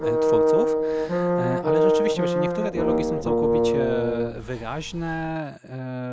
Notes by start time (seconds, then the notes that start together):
0.00 D#3
1.08 F3
1.62 D#3
2.15 F3
2.73 D#2
3.22 A#2